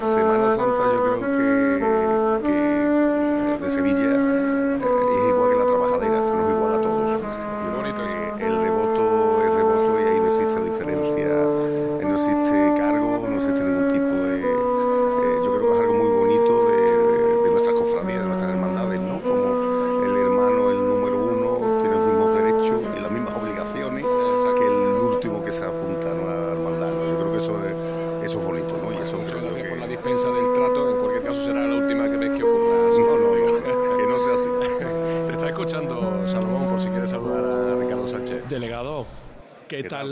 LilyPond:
\new Staff \with { instrumentName = "bassoon" } { \time 4/4 \tempo 4 = 50 a8 b8 cis'8 a8 d'4 cis'4 | b4 a4 gis4 a4~ | a4 d4 d'4 cis'4 | b4 ais2 fis4 |
b2 a4 gis4 | b4 e2.~ | e4 b4 cis'4 ais4 | b4 e4 fis4 b,4 | }